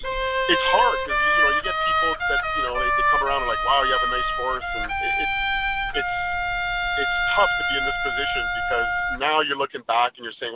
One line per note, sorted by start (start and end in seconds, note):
0.03 1.08 C5
1.08 1.62 D5
1.63 2.17 D#5
2.19 2.42 F5
2.42 2.69 D#5
2.74 3.25 D5
3.25 4.60 D#5
4.60 4.87 F5
4.88 5.93 G5
5.93 9.18 F5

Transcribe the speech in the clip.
It's hard because you know you get people that you know they, they come around and like, wow, you have a nice horse, and it's it's it's tough to be in this position because now you're looking back and you're saying,